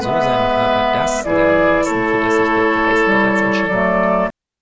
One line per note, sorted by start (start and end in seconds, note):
0.00 1.24 G#3
0.00 1.23 B3
0.00 1.22 B4
0.00 1.24 E5
1.24 1.86 E3
1.24 3.70 E4
1.24 1.84 G#4
1.24 1.85 D5
1.84 3.06 A3
1.84 4.29 A4
1.84 3.67 C#5
3.06 3.67 G3
3.67 4.30 F#3
3.67 4.30 A3
3.67 4.29 D5